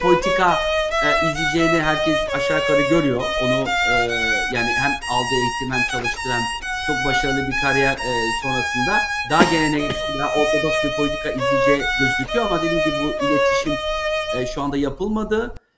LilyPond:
\new Staff \with { instrumentName = "violin" } { \time 4/4 \tempo 4 = 132 b'8 cis''8 dis''4 e''4 fis''8 e''8 | dis''4 cis''2 dis''4 | f''4 fis''4 gis''4 ais''4~ | ais''8 gis''8 fis''16 gis''16 ais''4 fis''4.~ |
fis''8 gis''4 ais''4 gis''4.~ | gis''8 ais''4 dis''2~ dis''8~ | dis''4 cis''4 fis''4 dis''4~ | dis''4 cis''4 dis''2 | }